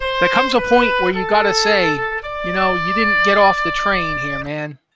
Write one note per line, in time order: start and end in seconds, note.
0.00 0.55 C5
0.57 1.12 B4
1.14 2.22 A4
2.22 4.44 D5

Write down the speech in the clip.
There comes a point where you got to say, you know, you didn't get off the train here, man.